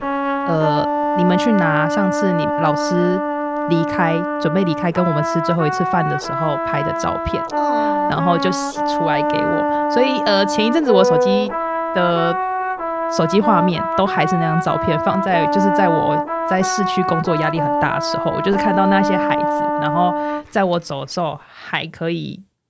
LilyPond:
\new Staff \with { instrumentName = "trombone" } { \time 4/4 \tempo 4 = 94 cis'4 d'2.~ | d'2.~ d'8. e'16~ | e'8. fis'4 e'2 d'16~ | d'8. cis'4 d'2~ d'16~ |
d'4 b4 e'4 fis'4 | e'4 d'8 e'8 fis'4 e'4 | d'4. e'8 fis'4 e'8 d'8 | e'4 d'2. | }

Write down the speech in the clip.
：“呃，你们去拿上次你老师离开准备离开跟我们吃最后一次饭的时候拍的照片，哦，然后就洗出来给我。所以呃，前一阵子我手机的手机画面都还是那张照片，放在就是在我在市区工作压力很大的时候，我就是看到那些孩子，然后在我走的时候还可以